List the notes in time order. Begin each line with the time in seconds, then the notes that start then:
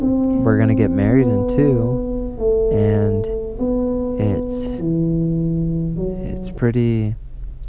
0.00 C4
1.18 B3
2.37 A3
3.59 B3
4.78 E3
5.96 F#3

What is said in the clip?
Yeah. We're gonna get married in two, and it's it's pretty